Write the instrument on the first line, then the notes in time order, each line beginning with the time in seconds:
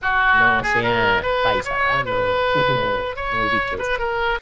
oboe
0.02 F#4
0.62 G#4
0.82 A#4
1.22 B4
1.64 C#5
2.05 B4
3.16 C#5
3.78 B4
3.98 A#4